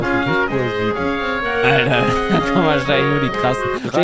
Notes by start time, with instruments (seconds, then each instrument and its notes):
0.00 double bass C#4, clarinet F4, oboe G#4 F5
0.24 clarinet F#4, oboe A#4
0.46 double bass G#3, clarinet G#4, oboe C5 D#5
0.94 double bass C#4, oboe C#5 F5
1.19 double bass C4
1.41 double bass A#3, clarinet A#4, oboe F#5
1.88 double bass C4, clarinet G#4, oboe D#5 G#5
2.14 oboe F#5
2.38 double bass C#4, oboe F5
2.61 clarinet A#4, oboe C#5
2.70 clarinet B4
2.84 double bass F#3, clarinet A#4, oboe D#5
3.30 double bass G#3, clarinet G#4, oboe C5
3.57 clarinet F#4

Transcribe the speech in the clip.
aus dem Duisburger Süden? Alter, da kommen wahrscheinlich nur die krassen. Drei.